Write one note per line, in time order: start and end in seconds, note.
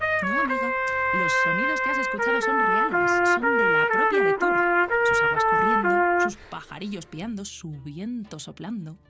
0.00 0.22 D#5
0.22 0.47 C#5
0.48 2.18 C5
2.18 2.41 A#4
2.41 2.90 A4
2.92 3.41 F4
3.42 3.89 A#4
3.89 4.12 A4
4.12 4.37 G4
4.40 4.89 F4
4.89 5.35 A#4
5.35 5.83 A4
5.83 6.32 F4